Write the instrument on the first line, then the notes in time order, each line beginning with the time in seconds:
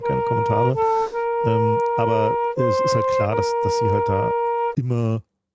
saxophone
0.00 A#4
0.72 A4
1.11 A#4
2.55 C5
3.28 A#4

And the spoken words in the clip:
keine Kommentare. Ähm, aber es ist halt klar, dass, dass sie halt da immer